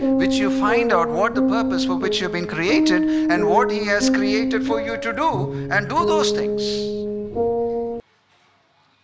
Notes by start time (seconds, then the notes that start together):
0.00 C4
0.67 A#3
1.34 C4
2.00 G#3
2.68 D#4
3.35 G#3
4.00 C4
4.66 C#4
5.33 C#3
5.98 G#3
7.35 A#3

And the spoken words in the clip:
which you find out what the purpose for which you've been created and what he has created for you to do, and do those things.